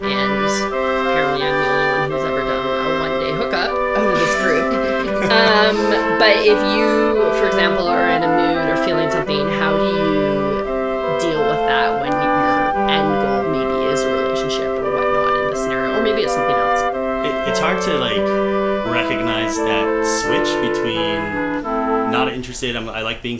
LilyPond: <<
  \new Staff \with { instrumentName = "flute" } { \time 4/4 \tempo 4 = 86 d''4 e''8 f''8 g''4 e''4~ | e''4~ e''16 d''4 e''4 d''8.~ | d''16 c''4 d''4 e''4 f''8.~ | f''16 e''4 d''2 e''8.~ |
e''16 f''4 g''4. f''8 e''8.~ | e''4~ e''16 d''4 e''4 f''8.~ | f''16 e''4 d''4.~ d''16 e''4 | d''8 c''8 b'2 a'4 | }
  \new Staff \with { instrumentName = "oboe" } { \time 4/4 b'4 c''4 d''4 c''4~ | c''4~ c''16 d''4. c''8 b'8.~ | b'16 a'4 g'8 a'8 b'4 c''8 a'16~ | a'16 g'8 a'8 b'2 c''8.~ |
c''4~ c''16 d''4 b'4 c''8.~ | c''4~ c''16 d''4 c''4 d''8.~ | d''16 c''4.~ c''16 b'2 | a'2 gis'4 e'4 | }
  \new Staff \with { instrumentName = "clarinet" } { \time 4/4 g'1~ | g'1~ | g'16 e'4 d'4 g'4 c'8 d'16~ | d'16 e'8 f'16 fis'16 g'2~ g'8.~ |
g'16 a'4 d'4 g'4.~ g'16~ | g'1~ | g'4 a'4 g'4 e'4~ | e'4 f'4 e'8 d'8 c'4 | }
  \new Staff \with { instrumentName = "bassoon" } { \time 4/4 g4 c'4 b4 c'4~ | c'4~ c'16 b4 c'4 g8.~ | g16 a4 b4 a8 g8 a8 b16~ | b16 c'4 g2 c'8 b16~ |
b16 a4 b4 g4 c'8.~ | c'4~ c'16 b4 c'4 b8.~ | b16 c'8. fis4 g4 gis4 | a4 d4 e4 a4 | }
>>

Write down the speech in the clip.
and apparently I'm the only one who's ever done a one day hookup out of this group. um, but if you, for example, are in a mood or feeling something, how do you deal with that when your end goal maybe is a relationship or whatnot in this scenario? Or maybe it's something else. it, it's hard to like recognize that switch between not interested I'm, i like being